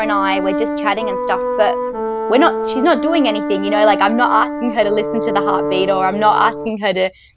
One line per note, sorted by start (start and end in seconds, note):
0.00 0.95 D4
0.97 1.92 B3
1.92 2.87 A3
2.90 4.77 D4
4.77 6.68 D3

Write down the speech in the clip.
and i we're just chatting and stuff but we're not she's not doing anything you know like i'm not asking her to listen to the heartbeat or i'm not asking her to